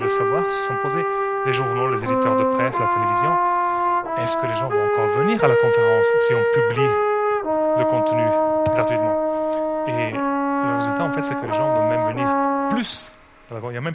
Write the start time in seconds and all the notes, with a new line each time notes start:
0.00 G4
2.04 C4
2.73 F4
4.04 E4
4.69 G#4
5.38 A#4
6.76 G#4
7.43 D#4
10.11 C#4
11.49 D#4
12.14 C#4